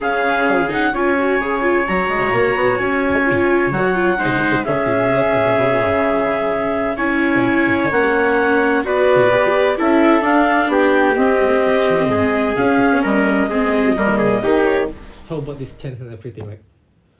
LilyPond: <<
  \new Staff \with { instrumentName = "clarinet" } { \time 4/4 \tempo 4 = 129 f''4. fis''8 gis''2 | ais''2 gis''2 | fis''2 e''2~ | e''2. gis''4~ |
gis''4 fis''2 d''4~ | d''4 e''4 f''4 g''4 | dis''2. f''4 | dis''2.~ dis''8 cis''8 | }
  \new Staff \with { instrumentName = "trumpet" } { \time 4/4 gis'2 cis''2~ | cis''1~ | cis''4 c''4 gis'2~ | gis'2. cis''4~ |
cis''2. b'4~ | b'4 a'2 g'4~ | g'2 gis'2 | ais'4 gis'4 ais'8 gis'8 g'4 | }
  \new Staff \with { instrumentName = "viola" } { \time 4/4 cis'4. dis'8 f'8 fis'8 gis'8 f'8 | fis'2. f'4 | fis'8 f'8 dis'4 cis'2~ | cis'2. e'4~ |
e'4 cis'2 fis'4 | g'4 e'4 d'2 | c'2. cis'4~ | cis'4 c'4 ais4 dis'4 | }
  \new Staff \with { instrumentName = "bassoon" } { \time 4/4 cis2 cis'4 cis4 | fis8 gis8 ais8 b8 cis'2 | fis4 gis4 cis'2 | cis2. cis'4~ |
cis'4 ais2 b4~ | b4 cis'4 d'4 b4 | c'2 gis4 cis'4 | g4 gis4 g4 dis4 | }
>>